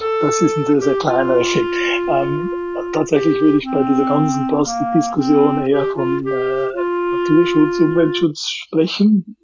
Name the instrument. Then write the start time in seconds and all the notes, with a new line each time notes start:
clarinet
0.00 A4
0.79 G4
1.06 F4
3.11 G4
3.61 C4
4.64 A#3
5.15 C4
5.70 G4
5.95 F4
6.22 G4
6.73 F4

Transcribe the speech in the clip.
das ist ein sehr, sehr kleiner Effekt. Ähm, tatsächlich würde ich bei dieser ganzen Plastikdiskussion eher von äh, Naturschutz, Umweltschutz sprechen.